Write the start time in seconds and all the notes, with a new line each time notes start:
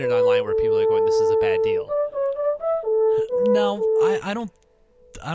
0.00 B4
0.45 A4
1.87 D5
2.12 C#5
2.35 D5
2.59 E5
2.83 A4
3.29 B4
3.77 A4